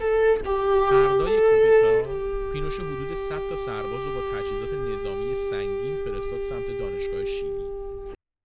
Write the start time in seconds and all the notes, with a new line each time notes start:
0.00 A4
0.45 G4
1.26 A4
2.05 G4